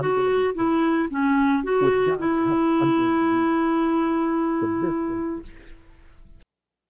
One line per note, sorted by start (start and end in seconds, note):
0.00 0.54 F#4
0.54 1.08 E4
1.10 1.63 C#4
1.63 2.17 F#4
2.18 5.42 E4